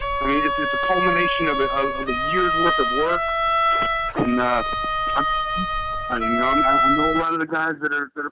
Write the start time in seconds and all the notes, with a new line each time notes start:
0.00 C#5
2.06 D#5
3.08 E5
4.16 D#5
6.20 E5